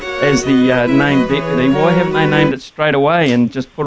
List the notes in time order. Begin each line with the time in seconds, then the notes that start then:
0.00 A#3 F#4 C#5 F#5
0.42 B3 B4 D#5
0.65 A#3
0.85 G#3 E4 E5
1.05 F#3 F#4 D#5
1.27 E3 G#4 C#5
1.70 F#3 F#4 A#4
2.10 G3 B4
2.34 B3 E4